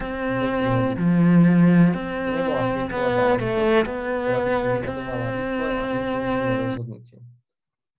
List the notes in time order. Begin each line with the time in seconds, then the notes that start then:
0.00 C4
0.96 F3
1.93 C4
2.90 B3
3.39 A3
3.85 B3
4.86 C4